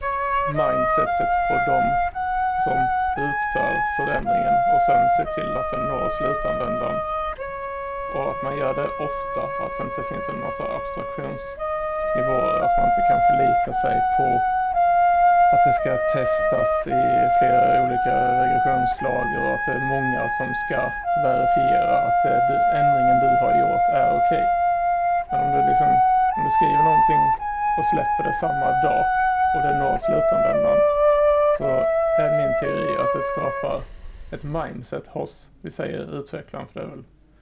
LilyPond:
\new Staff \with { instrumentName = "flute" } { \time 4/4 \tempo 4 = 57 cis''8 dis''8 f''4 fis''4 gis''4 | f''4 dis''2 cis''4~ | cis''2. dis''4 | f''4 fis''4 f''4 dis''4 |
f''4 fis''4 gis''2 | f''1 | fis''4 a''4 gis''4 fis''4~ | fis''8 e''8 d''4 e''4 cis''4 | }